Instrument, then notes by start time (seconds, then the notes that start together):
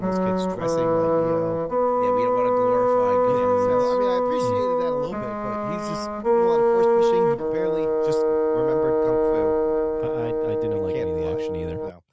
bassoon
0.00 F#3
0.58 E3
1.68 B3
5.11 G#3
6.23 A#3
7.37 D#3